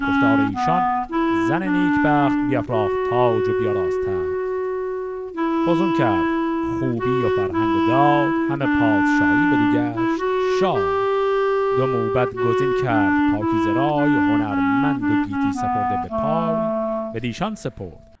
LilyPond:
\new Staff \with { instrumentName = "clarinet" } { \time 4/4 \tempo 4 = 112 cis'4 b4 e'4 d'4~ | d'4 fis'2.~ | fis'2 e'2~ | e'4 fis'4 e'2 |
d'2~ d'8 e'8 fis'4 | g'2. fis'4 | d'4 e'4 d'4 cis'4 | d'8 cis'8 b4 a2 | }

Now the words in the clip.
گفتار ایشان زن نیک بخت بیافراخت تاج و بیاراست تخت. فزون کرد خوبی و فرهنگ و داد همه پادشاهی بدو گشت شاد. دو موبت گزین کرد پاکیز رای هنرمند و گیتی سپرده به پای. به دیشان سپرد